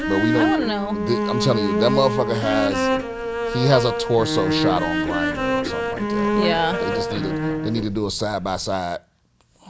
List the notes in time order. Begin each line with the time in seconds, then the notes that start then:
0.00 D#4
0.63 G#3
2.41 C#4
2.71 C4
3.00 A#3
4.18 D#3
4.78 D#4
5.10 D4
5.35 C4
5.67 A#3
5.98 G#3
6.55 A#3
7.16 D#3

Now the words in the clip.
Bro, we know. I want to know. th- I'm telling you, that motherfucker has, he has a torso shot on Grindr or something like that. Yeah. They just need to, they need to do a side by side.